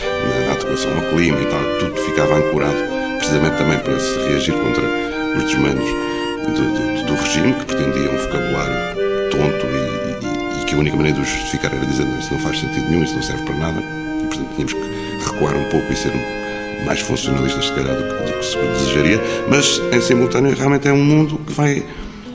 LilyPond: <<
  \new Staff \with { instrumentName = "violin" } { \time 4/4 \tempo 4 = 94 g''4 dis''4 d''4 c''4 | g''4. f''8 dis''4 f''4 | g''4 ais''4 g''2 | dis''4 f''4 d''2 |
f''4 g''2.~ | g''2. ais''4 | gis''2. f''4 | dis''4 f''8 dis''8 cis''4 c''4 | }
  \new Staff \with { instrumentName = "clarinet" } { \time 4/4 d''4 c''4 b'4 c''4 | b'8 c''8 d''4 c''4 ais'4~ | ais'2~ ais'8 c''8 d''4 | c''4. d''8 b'2 |
ais'1~ | ais'1 | c''2. gis'4 | c''2~ c''8 ais'4 a'8 | }
  \new Staff \with { instrumentName = "clarinet" } { \time 4/4 g'2 f'4 g'4 | f'8 dis'8 d'4 g'4 f'4 | dis'4 f'4 dis'4 d'4 | g'4 gis'4 g'2 |
f'4 dis'2.~ | dis'1~ | dis'2. cis'4 | gis'8 fis'8 f'2. | }
  \new Staff \with { instrumentName = "tuba" } { \time 4/4 b4 c'4 d'4 dis'4 | d'8 c'8 b4 c'4 d'4 | dis'4 d'4 dis'4 b4 | c'4 f4 g2 |
d'4 dis'2 dis4~ | dis2 dis'4 g4 | gis2. cis'4 | c'8 ais8 a4 ais4 f4 | }
>>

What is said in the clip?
na, na, adequação ao clima e tal. Tudo ficava ancorado, precisamente também para se reagir contra os desmandos do, do, do regime, que pretendia um vocabulário tonto e, e, e, que a única maneira de o justificar era dizendo isso não faz sentido nenhum, isso não serve para nada, e portanto tínhamos que recuar um pouco e ser mais funcionalistas, se calhar, do que, do que se desejaria, mas em simultâneo realmente é um mundo que vai